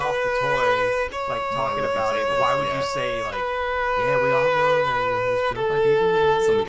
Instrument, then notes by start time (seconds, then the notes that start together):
violin
0.00 B4
1.12 C#5
3.32 B4
5.55 A4